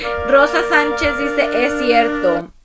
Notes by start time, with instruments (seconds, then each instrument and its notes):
0.00 cello A#3, clarinet A#4, trumpet D5, oboe F5
1.23 cello D4